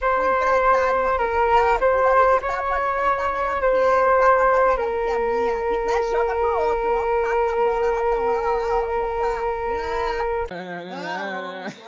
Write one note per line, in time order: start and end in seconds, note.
0.01 1.18 C5
1.18 1.78 A#4
1.80 2.40 C5
2.41 3.61 C#5
3.61 4.77 C5
4.77 10.47 A#4